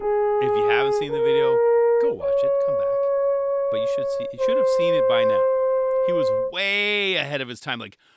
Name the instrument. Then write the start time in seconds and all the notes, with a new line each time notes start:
horn
0.00 G#4
1.09 A#4
2.20 C#5
4.37 C5